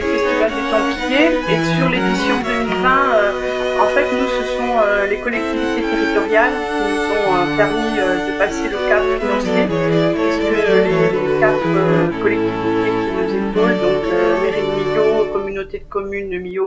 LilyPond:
<<
  \new Staff \with { instrumentName = "violin" } { \time 4/4 \tempo 4 = 124 cis''4 fis''2 gis''4 | fis''4 e''8 dis''2~ dis''8~ | dis''2. e''8 fis''8 | g''4 fis''2.~ |
fis''2. e''8 d''8 | cis''8 d''8 cis''8 d''16 e''16 d''8 cis''8 b'4~ | b'4 a'2. | d''4 cis''4 d''2 | }
  \new Staff \with { instrumentName = "violin" } { \time 4/4 gis'4 cis''4 b'2 | ais'8 b'8 cis''8 ais'8 b'2~ | b'2. a'4~ | a'1~ |
a'2 d''8 cis''8 b'8 a'8 | gis'4 a'2. | gis'4 e'2. | a'1 | }
  \new Staff \with { instrumentName = "viola" } { \time 4/4 e'8 dis'8 cis'4 dis'4 e'8 dis'8 | cis'4 fis'2.~ | fis'2. e'4~ | e'4 d'2.~ |
d'4. e'8 fis'4 b4 | e'2 a4 fis'4 | e'8 d'8 cis'2. | d'8 fis'8 e'16 fis'16 g'8 fis'2 | }
  \new Staff \with { instrumentName = "cello" } { \time 4/4 cis'8 b8 ais4 b4 e4 | fis8 gis8 ais8 fis8 b2~ | b2. c'4 | cis'4 d'2 d4 |
d'4. cis'8 b8 a8 gis8 fis8 | e4 a8 gis8 fis8 e8 d4 | e4 a,2 a8 g8 | fis8 d8 a4 d2 | }
>>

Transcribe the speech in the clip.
le festival des Templiers. Et sur l'édition 2020 euh, en fait nous ce sont euh, les collectivités territoriales qui nous ont euh, permis de passer le cap financier puisque les, les quatre collectivités qui nous épaulent donc mairie de Millau, communauté de communes de Millau